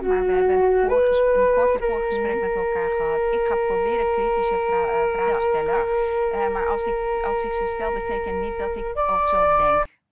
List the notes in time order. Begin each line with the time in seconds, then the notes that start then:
0.00 F#4
0.88 B4
1.80 A#4
8.95 D5